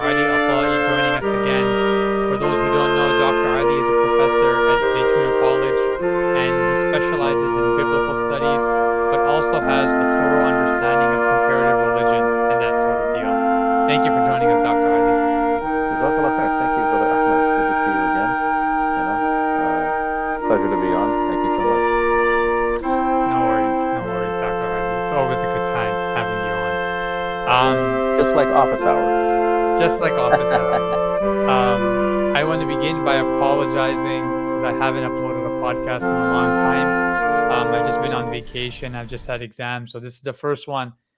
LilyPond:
<<
  \new Staff \with { instrumentName = "flute" } { \time 4/4 \tempo 4 = 50 f''4 dis''2 d''4 | c''2 d''2 | dis''4 d''4. dis''8 f''4~ | f''4 g''2.~ |
g''4 ais''2 g''4 | f''2. e''4 | f''4 d''2 c''4~ | c''2 a'4 ais'4 | }
  \new Staff \with { instrumentName = "oboe" } { \time 4/4 d''8 c''8 ais'4 c''4 ais'4~ | ais'4 a'4 ais'4 f'4~ | f'1 | ais'1~ |
ais'2 d''4 c''4~ | c''1~ | c''2 b'4 g'4~ | g'2 f'2 | }
  \new Staff \with { instrumentName = "clarinet" } { \time 4/4 a'4 g'4 f'2 | g'4 f'2 ais4 | c'4 ais2 c'4 | d'4 dis'2.~ |
dis'4 f'2 e'4 | a'2. g'4 | f'4 a'4 g'8 f'8 e'4~ | e'2 c'4 ais4 | }
  \new Staff \with { instrumentName = "bassoon" } { \time 4/4 d'4 g4 a4 ais4 | dis4 f4 ais,4 ais4 | a4 ais2 a4 | ais4 dis2. |
dis'4 d'4 ais4 c'4 | f2. c'4 | a4 f4 g4 c4~ | c2 f4 d4 | }
>>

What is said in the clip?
Ali Ataie joining us again. For those who don't know, Dr. Ali is a professor at Zaytuna College and he specializes in biblical studies, but also has a thorough understanding of comparative religion and that sort of deal. Thank you for joining us, Dr. Ali. Jazakallah khair. Thank you, Brother Ahmed. Good to see you again. You know, uh, pleasure to be on. Thank you so much. No worries. No worries, Dr. Hardy. It's always a good time having you on. Um, just like office hours. Just like office hours. Um, I want to begin by apologizing because I haven't uploaded a podcast in a long time. Um, I've just been on vacation. I've just had exams, so this is the first one